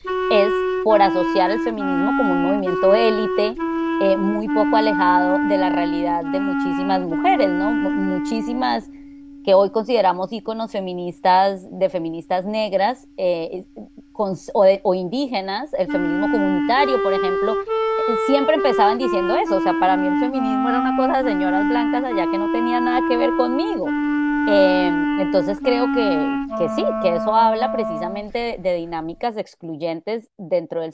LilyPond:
\new Staff \with { instrumentName = "clarinet" } { \time 4/4 \tempo 4 = 68 fis'4 e'4 cis'4 fis'4 | e'4 d'2 cis'4 | d'2 cis'2~ | cis'1~ |
cis'2 d'4 g'4 | a'4 g'8 f'8 e'8 d'8 c'4 | d'4 e'2 d'4~ | d'4 cis'4 a2 | }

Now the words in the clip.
es por asociar el feminismo como un movimiento élite, eh, muy poco alejado de la realidad de muchísimas mujeres, ¿no? muchísimas que hoy consideramos íconos feministas, de feministas negras eh, o, indígenas, el feminismo comunitario, por ejemplo, eh, siempre empezaban diciendo eso, o sea, para mí el feminismo era una cosa de señoras blancas allá que no tenía nada que ver conmigo. Em, entonces creo que, que, sí, que eso habla precisamente de, dinámicas excluyentes dentro del